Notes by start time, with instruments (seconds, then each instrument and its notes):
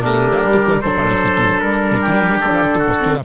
0.00 bassoon A3, oboe D4, viola G4, trumpet A#4
0.43 bassoon G3
0.81 bassoon F#3, viola D4, oboe A4, trumpet C5
1.60 bassoon G3, trumpet A#4
2.00 oboe G4
2.40 bassoon D3, trumpet A4
2.78 oboe F#4
2.99 viola C4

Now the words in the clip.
blindar tu cuerpo para el futuro, de cómo mejorar tu postura